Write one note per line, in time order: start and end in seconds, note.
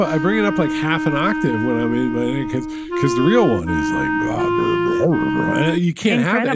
0.01 2.88 D#4
2.88 3.61 F4
3.63 4.35 D#4
4.35 5.07 F4
5.08 5.78 D#4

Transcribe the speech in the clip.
I bring it up like half an octave when I'm in my because because the real one is like blah, blah, blah, blah, blah. And you can't have that.